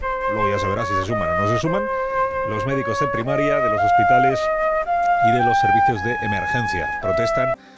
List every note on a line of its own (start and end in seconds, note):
0.01 0.77 C5
0.77 1.04 C#5
1.08 1.62 D#5
1.65 2.69 C5
2.69 3.23 C#5
3.25 3.77 D#5
3.77 4.30 F5
4.30 4.84 D#5
4.85 5.38 F5
5.38 5.92 G5
5.94 7.01 G#5
7.01 7.54 E5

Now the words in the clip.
Luego ya se verá si se suman o no se suman los médicos de primaria, de los hospitales y de los servicios de emergencia. Protestan